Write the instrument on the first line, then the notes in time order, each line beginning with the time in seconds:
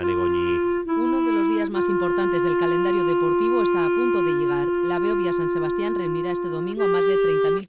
clarinet
0.00 F4
0.85 E4
1.71 F4
6.76 G4